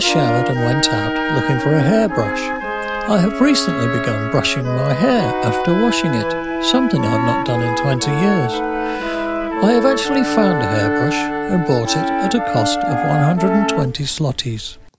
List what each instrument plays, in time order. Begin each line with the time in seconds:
0.00 clarinet F4, oboe A#4, flute F5
0.06 bassoon D4
0.54 bassoon D#4, clarinet D#4, flute G5
1.56 bassoon C#4
2.07 bassoon C4, oboe G#4, flute G#5
2.59 bassoon G#3, clarinet G#4, oboe C5
3.09 bassoon C#4, oboe C#5, flute E5
4.63 bassoon G#3, oboe B4, flute D#5
5.15 bassoon D#4, clarinet F#4, flute F#5
5.66 clarinet E4, bassoon E4, flute G#5
6.17 bassoon E3
6.48 bassoon E4
6.94 bassoon C#4, oboe C#5, flute A5
7.45 bassoon B3, oboe G#4, flute G#5
7.97 bassoon A3, oboe C#5, flute F#5
8.48 clarinet D#4, oboe B4
8.98 bassoon G#3, clarinet E4, flute E5
9.50 bassoon A3, oboe A4, flute C#5
10.02 bassoon D3, clarinet D4, flute F#5
11.81 bassoon C#4, clarinet E4, flute G5
12.34 bassoon D4, clarinet D4, flute F5
12.85 clarinet B3, oboe G#4
13.35 bassoon A3, clarinet C#4, oboe A4, flute E5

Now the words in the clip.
showered and went out looking for a hairbrush. I have recently begun brushing my hair after washing it, something I've not done in 20 years. I eventually found a hairbrush and bought it at a cost of 120 zlotys,